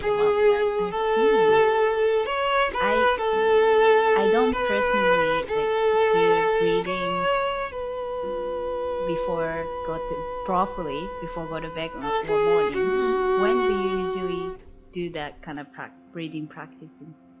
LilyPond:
\new Staff \with { instrumentName = "violin" } { \time 4/4 \tempo 4 = 132 gis'2 a'2~ | a'4 cis''4 b'4 a'4~ | a'2 b'2 | a'2. cis''4~ |
cis''4 b'2.~ | b'1~ | b'2~ b'8 a'8 gis'4 | fis'1 | }